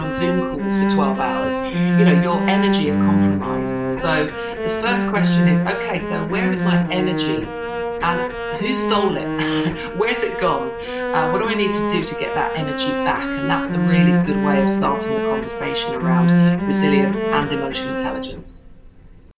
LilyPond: \new Staff \with { instrumentName = "cello" } { \time 4/4 \tempo 4 = 105 c'4 g4 c'4 f4 | g4 g,4 c4 c'8 ais8 | a8 g8 f4 ais8 gis8 fis8 f8 | dis4 ais4 b8 ais8 gis4 |
dis4 ais2 b4 | gis4 ais4 c'4 cis'4 | f4 g4 a4 ais4 | f4 g4 a8 ais8 c'4 | }